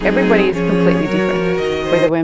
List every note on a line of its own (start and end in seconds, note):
0.00 0.50 F#3
0.00 0.53 C4
0.00 0.50 D#4
0.00 0.53 G#4
0.52 1.04 F3
0.52 1.03 C#4
0.52 1.04 G#4
0.52 1.57 C#5
1.03 1.30 F#3
1.03 2.08 F#4
1.03 1.83 A#4
1.31 1.57 F3
1.57 2.09 D#3
1.57 2.09 D#5
1.83 2.09 C5